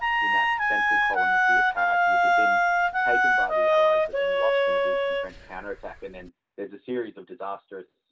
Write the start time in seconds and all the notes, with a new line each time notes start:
0.00 A#5
0.58 G#5
1.14 F#5
1.74 F5
2.92 F#5
3.48 D#5
4.12 C#5